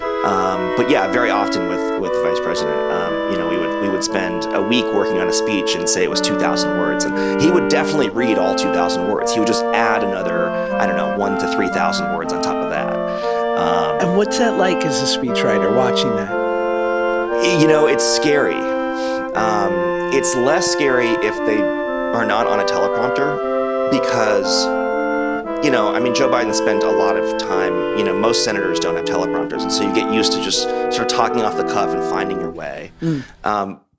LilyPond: <<
  \new Staff \with { instrumentName = "clarinet" } { \time 4/4 \tempo 4 = 59 e''2 d''2 | cis''2 d''4 ais'4 | c''4 d''4 c''4 f''4 | dis''8 d''4. c''4 e''4 |
f''4 g''2 a''4~ | a''2 g''8 f''8 e''4 | f''4 e''8 d''8 c''4 b'4~ | b'4 a'4 b'8. a'16 g'4 | }
  \new Staff \with { instrumentName = "horn" } { \time 4/4 b'4. a'8 b'2 | a'2. g'4 | f'1~ | f'2. ais'4 |
c''4 d''4 c''2~ | c''4 d''2 c''4~ | c''4 b'4 a'2 | gis'4 e'4 fis'4 e'4 | }
  \new Staff \with { instrumentName = "clarinet" } { \time 4/4 gis'8 fis'8 e'4 fis'4 e'4~ | e'2 d'2 | c'4 ais4 a8 ais8 c'8 ais8 | c'8 a8 ais4 c'4 g'4 |
f'2 e'4 f'4~ | f'2 g'2 | c'8 d'8 e'2 f'4 | e'8 d'8 c'4 b2 | }
  \new Staff \with { instrumentName = "bassoon" } { \time 4/4 e'8 dis'8 cis'4 b8 a8 gis4 | a2 fis4 g4 | a4 ais4 f8 g8 a8 g8 | a8 f8 ais4 a4 g4 |
a4 ais4 c'4 f4 | f'8 e'8 d'8 c'8 b4 c'8 b8 | a4 gis4 a4 d4 | e4 a4 dis4 e4 | }
>>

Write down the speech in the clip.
Um, but yeah, very often with with the vice president, um, you know, we would we would spend a week working on a speech and say it was two thousand words, and he would definitely read all two thousand words. He would just add another, I don't know, one to three thousand words on top of that. Um, and what's that like as a speechwriter watching that? you know, it's scary. Um, it's less scary if they are not on a teleprompter because, you know, I mean, Joe Biden spent a lot of time, you know, most senators don't have teleprompters. And so you get used to just sort of talking off the cuff and finding your way. Um,